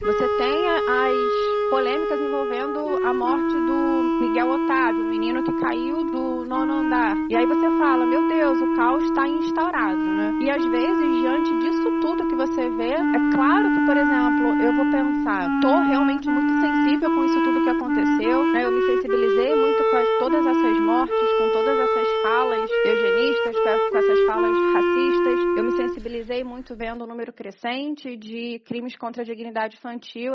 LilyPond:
\new Staff \with { instrumentName = "clarinet" } { \time 4/4 \tempo 4 = 74 gis'2.~ gis'8 fis'8 | e'1 | dis'4 e'2. | dis'4 e'2. |
d'2. cis'4 | d'4 e'4 d'8 e'8 fis'8 g'8 | a'4 e'4 a'2 | ais'4 a'8 g'8 f'2 | }